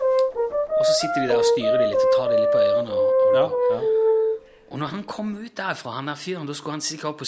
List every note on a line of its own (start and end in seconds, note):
0.00 0.32 C5
0.34 0.50 A#4
0.51 0.67 D5
0.69 0.99 D#5
0.99 1.29 F5
1.29 1.60 A#4
1.60 1.92 D#5
1.92 2.23 C5
2.23 2.87 D5
2.88 3.49 C5
3.49 3.78 B4
3.78 4.41 A4